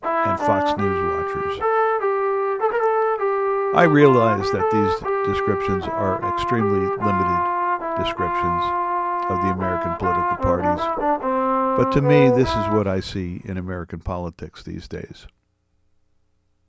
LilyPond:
\new Staff \with { instrumentName = "trombone" } { \time 4/4 \tempo 4 = 150 e'4 d'4 g'2 | a'4 g'4. a'16 ais'16 a'4 | g'2 f'4 g'8 a'8~ | a'8 g'2 e'4 f'8~ |
f'8 g'4 f'2 e'8~ | e'8 f'2.~ f'8 | e'4 f'4 c'8 d'8 e'8 d'8 | c'2 b4 e'4 | }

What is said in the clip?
and Fox News watchers. I realize that these descriptions are extremely limited descriptions of the American political parties but to me, this is what I see in American politics these days.